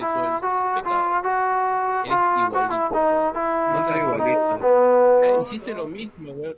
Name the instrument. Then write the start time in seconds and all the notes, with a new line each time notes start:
trombone
0.00 E4
0.42 F#4
0.84 F4
1.23 F#4
2.09 F4
2.53 F#4
2.70 E4
2.93 D#4
3.34 E4
4.18 D#4
4.61 B3